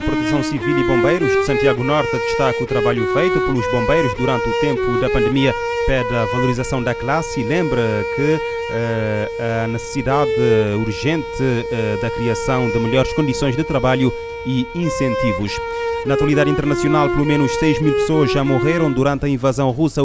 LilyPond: \new Staff \with { instrumentName = "violin" } { \time 4/4 \tempo 4 = 101 dis'4 f'4 g'8 gis'8 ais'4~ | ais'8 gis'8 fis'4 b'4 ais'4 | fis'8 gis'8 ais'4 b'4 ais'4~ | ais'1~ |
ais'4 a'4 ais'2~ | ais'1~ | ais'4 c''4 ais'4 gis'8 fis'8 | f'4 ais'4 gis'8 fis'8 f'4 | }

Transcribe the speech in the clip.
Proteção Civil e Bombeiros de Santiago Norte destaca o trabalho feito pelos bombeiros durante o tempo da pandemia, pede a valorização da classe e lembra que uh, a necessidade urgente uh, da criação de melhores condições de trabalho e incentivos. Na atualidade internacional, pelo menos 6 mil pessoas já morreram durante a invasão russa à